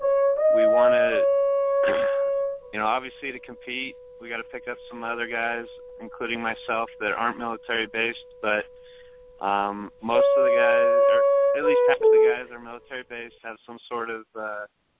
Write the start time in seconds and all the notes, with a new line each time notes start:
0.00 C#5
0.36 D#5
1.11 C#5
2.61 B4
10.10 C#5
11.62 B4
12.01 A4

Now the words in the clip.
we want to, you know, obviously to compete, we got to pick up some other guys, including myself, that aren't military-based, but um, most of the guys, or at least half of the guys, are military-based, have some sort of uh,